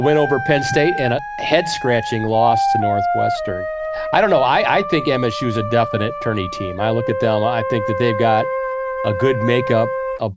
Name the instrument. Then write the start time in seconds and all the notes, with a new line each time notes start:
flute
0.00 G5
1.16 G#5
2.31 G5
2.81 F5
3.36 D#5
4.53 D5
6.79 C5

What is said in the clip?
win over Penn State and a head scratching loss to Northwestern. I don't know. I, I think MSU is a definite tourney team. I look at them. I think that they've got a good makeup of